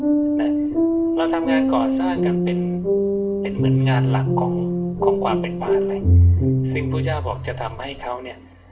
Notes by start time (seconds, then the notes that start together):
0.00 D4
0.73 E4
1.44 C4
2.15 F3
2.83 G3
3.57 C3
4.25 F3
5.00 G3
5.28 F3
5.65 G3
6.02 F2
6.39 C3